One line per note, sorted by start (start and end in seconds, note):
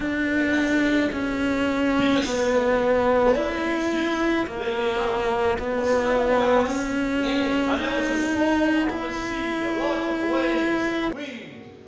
0.00 1.10 D4
1.12 2.23 C#4
2.25 3.35 B3
3.35 4.46 E4
4.46 5.58 A#3
5.58 6.66 B3
6.66 7.77 C#4
7.77 8.88 D#4
8.89 11.11 E4